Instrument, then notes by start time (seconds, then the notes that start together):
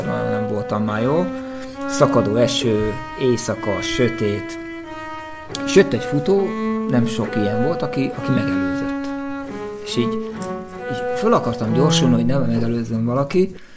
double bass
0.00 B3
0.91 C4
1.73 C#4
2.64 D#4
3.51 E4
4.83 D#4
5.53 C#4
5.95 B3
6.37 A3
7.27 B3
8.16 C#4
9.49 G#3
9.91 A3
10.37 F#3
10.78 B3
11.68 E3